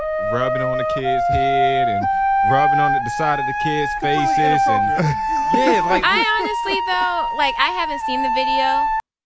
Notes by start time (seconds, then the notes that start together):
0.00 D#5
1.01 F5
2.01 G5
2.99 G#5
4.00 G5
5.01 A5
6.03 A#5
8.01 A5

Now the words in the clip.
rubbing on the kids' head and rubbing on the, the side of the kids' faces and yeah, like I honestly like I haven't seen the video.